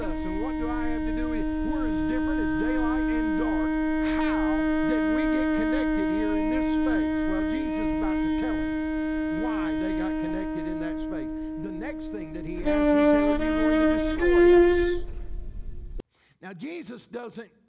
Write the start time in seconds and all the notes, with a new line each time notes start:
0.00 D#4
12.64 D4
13.39 D#4
14.19 F4